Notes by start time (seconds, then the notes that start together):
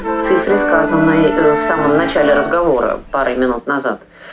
0.00 A3 E4 A4
0.06 C5
0.23 G4
0.44 B3 D4 F#4 D5
0.66 A3
0.87 G3 B4 E5
1.29 A3 A4
1.73 A2 C#4
1.92 G4
2.12 D3 A3 F#4 D5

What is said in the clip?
цифре, сказанной э, в самом начале разговора пары минут назад.